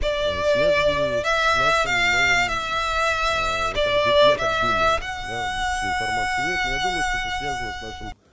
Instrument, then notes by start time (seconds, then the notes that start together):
violin
0.02 D5
1.23 E5
1.86 F5
2.48 E5
3.75 D5
4.38 E5
5.01 F#5